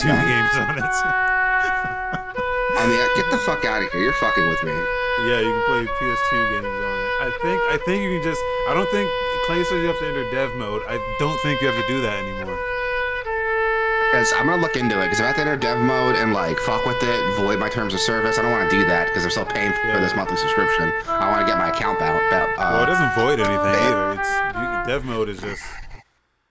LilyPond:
\new Staff \with { instrumentName = "oboe" } { \time 4/4 \tempo 4 = 77 gis'4 fis'2 b'4~ | b'4 cis''4 b'4 ais'8 cis''8~ | cis''8 b'4 ais'8 b'2~ | b'2 c''2 |
b'4 a'2 gis'4 | a'4 b'2 a'4~ | a'4 gis'4 a'4 e'4 | a'4 fis'4 d'4 g'8 f'8 | }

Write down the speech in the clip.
PS2 games on it. On the get the fuck out of here! You're fucking with me. Yeah, you can play PS2 games on it. I think. I think you can just. I don't think Clay says you have to enter dev mode. I don't think you have to do that anymore. Because I'm gonna look into it. Because if I have to enter dev mode and like fuck with it, void my terms of service, I don't want to do that because they're still paying for Yeah. this monthly subscription. I want to get my account out. Uh, well, it doesn't void anything yeah. either. It's you. Dev mode is just.